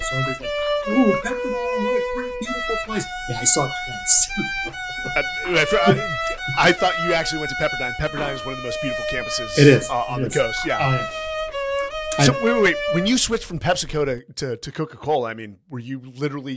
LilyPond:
\new Staff \with { instrumentName = "violin" } { \time 4/4 \tempo 4 = 146 e''4 d''4 cis''4 b'4~ | b'2 e''4 fis''4~ | fis''2~ fis''8 g''4 fis''8~ | fis''4. d''4 e''4 fis''8~ |
fis''8 e''4 fis''2 dis''8~ | dis''1~ | dis''4 fis''4 e''4 dis''4 | cis''4 dis''4 cis''4 d''4 | }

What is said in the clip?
So everybody's like, "Ooh, Pepperdine! What a great, beautiful place!" Yeah, I saw it twice. I, I thought you actually went to Pepperdine. Pepperdine is one of the most beautiful campuses It is. Uh, on It the is. coast. Yeah. oh yeah. I- So wait, wait, wait. When you switched from PepsiCo to, to, to Coca Cola, I mean, were you literally